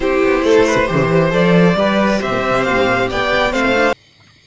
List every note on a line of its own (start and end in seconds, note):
0.00 0.22 C4
0.00 0.86 E4
0.00 0.44 G4
0.00 1.32 C5
0.24 0.43 B3
0.43 0.87 A3
0.43 0.65 A4
0.65 0.87 B4
0.86 1.33 E3
0.86 1.30 G4
0.86 1.76 C5
1.30 1.75 F3
1.30 1.74 A4
1.30 2.21 D5
1.75 2.19 G3
1.75 3.51 G4
1.75 2.19 B4
2.19 3.10 C4
2.19 3.07 C5
2.19 2.64 E5
2.64 3.08 F5
3.09 3.53 B3
3.09 3.52 D5
3.09 3.53 G5
3.51 3.93 A3
3.51 3.73 C4
3.51 3.93 C5
3.51 3.93 F5
3.76 3.93 D4